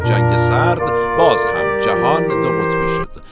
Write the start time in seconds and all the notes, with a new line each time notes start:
0.00 A#2 D4 F4 A#4
0.77 A#3 F4 A#4 D5
1.15 A3
1.55 G3 G4
1.92 F3
2.28 E3 C5